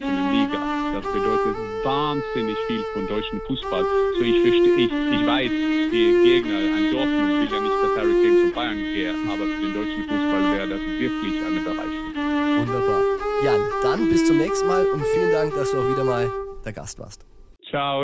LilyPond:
\new Staff \with { instrumentName = "viola" } { \time 4/4 \tempo 4 = 116 cis'4 d'4 g'4 a'4~ | a'2. g'4 | f'4. d'4 dis'4 f'8~ | f'8 dis'4 d'4 g'4 f'8~ |
f'8 dis'2. d'8~ | d'8 dis'2. d'8~ | d'8 g'4 gis'4 g'8 e'4 | g'4 a'4 g'2 | }